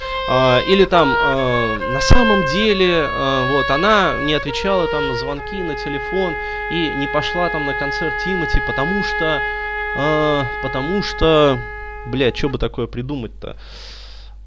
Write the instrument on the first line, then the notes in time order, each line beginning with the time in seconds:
oboe
0.00 C5
0.91 A#4
1.37 C#5
1.79 C5
2.68 C#5
4.46 A#4
5.37 G#4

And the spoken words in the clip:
А, или там, а, на самом деле, вот, она не отвечала там на звонки, на телефон и не пошла там на концерт Тимати, потому что, потому что, блядь, что бы такое придумать-то?